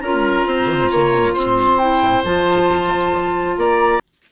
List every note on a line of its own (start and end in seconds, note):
0.00 0.46 C#4
0.00 1.80 F4
0.00 0.47 A#4
0.00 1.33 A#5
0.46 0.90 C4
0.46 0.90 C5
0.90 1.35 A#3
0.90 1.33 C#5
1.33 2.25 C4
1.33 3.55 C5
1.33 1.78 C6
1.78 2.24 E4
1.78 2.22 G5
2.24 3.56 F3
2.24 4.00 F4
2.24 3.57 A5
3.56 4.00 A#3
3.56 4.00 D5
3.56 4.00 A#5